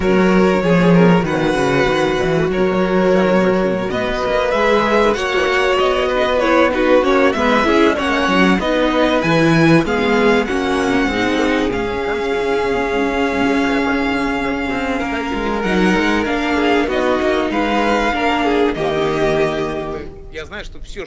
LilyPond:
<<
  \new Staff \with { instrumentName = "violin" } { \time 4/4 \tempo 4 = 96 cis''2 fis''2 | cis''2~ cis''16 dis''4 e''8.~ | e''16 fis''4 dis''4 cis''8 b'8 cis''8 e''16~ | e''8. fis''4 dis''4 gis''4 f''16~ |
f''8. fis''2 f''4~ f''16~ | f''1~ | f''4 fis''4 f''4 dis''4 | f''2 dis''2 | }
  \new Staff \with { instrumentName = "violin" } { \time 4/4 ais'4 gis'8 ais'8 b'2 | ais'2~ ais'16 b'4.~ b'16~ | b'16 cis''4. b'4 fis'4 b'16~ | b'16 gis'8 cis''4 b'2 gis'16~ |
gis'8. fis'4 gis'2~ gis'16~ | gis'1 | ais'2~ ais'8 gis'8 fis'4 | b'4 ais'8 gis'8 g'2 | }
  \new Staff \with { instrumentName = "viola" } { \time 4/4 fis'4 gis'4 fis'2~ | fis'2.~ fis'16 gis'8.~ | gis'16 fis'2 e'8 dis'8 cis'8 b16~ | b16 e'8 cis'4 dis'4 e'4 b16~ |
b8. cis'4 dis'4 cis'4~ cis'16~ | cis'1~ | cis'4 dis'4 d'4 dis'4~ | dis'4 d'4 ais2 | }
  \new Staff \with { instrumentName = "cello" } { \time 4/4 fis4 f4 dis8 cis8 dis8 e8 | fis2~ fis16 b8 ais8 gis8.~ | gis16 ais4 b2 ais8 gis16~ | gis16 cis'8 ais8 fis8 b4 e4 gis16~ |
gis8. ais4 c'4 cis'4~ cis'16~ | cis'2.~ cis'8 c'8 | ais8 gis8 fis8 gis8 ais4 b8 ais8 | gis4 ais4 dis2 | }
>>